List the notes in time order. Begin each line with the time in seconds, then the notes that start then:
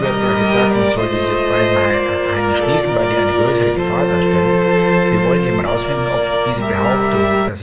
0.00 G3 G4 A#4 D#5
0.73 D5
0.94 A3 F4 C5 D#5
1.91 A#3 D5
2.35 A#4
2.59 A4
2.82 A#2 A#4
3.75 F3 A4 C5
5.64 A#3 A#4 D5
6.55 G3 G4 E5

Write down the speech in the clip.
wird ja gesagt, man soll diese Waisenheime schließen, weil die eine größere Gefahr darstellen. Wir wollen eben herausfinden, ob diese Behauptung, dass